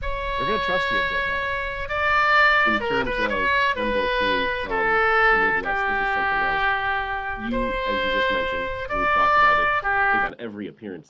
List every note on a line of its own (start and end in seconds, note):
0.01 1.88 C#5
1.88 2.80 D5
2.80 3.04 A#4
3.05 3.29 B4
3.29 3.75 C#5
3.75 4.69 B4
4.69 5.63 A4
5.63 7.51 G4
7.51 8.88 C5
8.88 9.82 D5
9.82 10.29 G4